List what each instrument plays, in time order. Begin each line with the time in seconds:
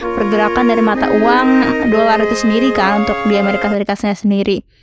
0.00 tuba A#3, clarinet F4, viola A#4, trumpet C#5
0.92 tuba C4, clarinet D#4, viola G#4, trumpet D#5
1.41 viola A#4
1.88 tuba G#3, clarinet G#4, viola C5
2.81 tuba C#4, viola C#5, trumpet F5
3.32 viola C5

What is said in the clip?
pergerakan dari mata uang dolar itu sendiri kan untuk di Amerika Serikatnya sendiri.